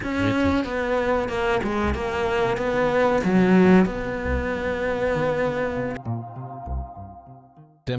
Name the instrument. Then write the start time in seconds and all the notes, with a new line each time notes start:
cello
0.03 C#4
0.64 B3
1.28 A#3
1.63 G#3
1.94 A#3
2.57 B3
3.24 F#3
3.85 B3